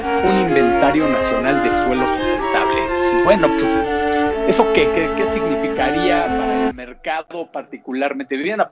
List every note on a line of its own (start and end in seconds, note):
0.00 0.23 A#3
0.00 0.25 C#4
0.00 0.47 A#4
0.00 0.48 F#5
0.23 0.47 C4
0.23 0.47 D#4
0.47 0.95 C#4
0.47 0.83 F4
0.47 0.71 G#4
0.47 0.96 F5
0.72 0.96 A#4
0.86 0.97 F#4
0.95 1.43 C4
0.95 1.93 G#4
0.95 1.43 C5
0.95 1.45 D#5
1.43 1.91 D4
1.43 1.91 F4
1.43 1.96 F5
1.91 2.39 D#4
1.91 2.18 G4
1.91 2.16 A#4
1.91 2.17 G5
2.16 2.37 F4
2.16 2.40 C5
2.16 2.40 G#5
2.37 2.87 E4
2.37 2.85 G4
2.37 2.64 C#5
2.37 2.88 A#5
2.64 3.36 C5
2.87 3.35 F4
2.87 3.60 A5
3.36 3.84 C#4
3.36 3.83 E4
3.36 6.71 A4
3.62 3.85 G5
3.83 4.31 D4
3.83 4.32 D4
3.83 4.33 F#5
4.32 5.76 A3
4.32 5.77 C#4
4.32 5.74 E5
5.74 6.24 D4
5.74 6.70 F#5
6.24 6.71 A3
6.24 6.71 C4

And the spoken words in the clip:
un inventario nacional de suelo sustentable. bueno, pues ¿Eso qué, qué, significaría para el mercado particularmente de vivienda?